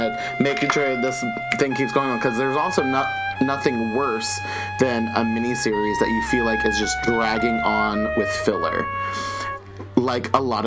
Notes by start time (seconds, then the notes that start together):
0.00 F5
1.69 G#5
2.78 G5
3.35 G#5
5.71 A#5
6.26 G#5
6.82 F#5
7.35 F5
7.92 D#5
8.51 C#5